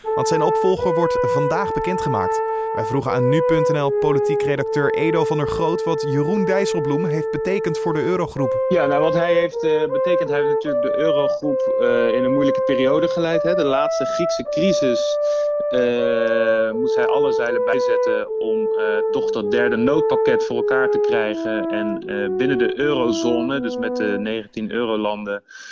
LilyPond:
\new Staff \with { instrumentName = "horn" } { \time 4/4 \tempo 4 = 79 a'4 b'4 a'2 | b'4 gis'4 a'2~ | a'2. c''4~ | c''8 ais'8 c''8 a'8 d''4 c''4~ |
c''4. d''8 e''4 d''4~ | d''4 cis''4 a'4 b'4 | a'4. gis'8 a'4 gis'4 | e'4 fis'4 e'4 b4 | }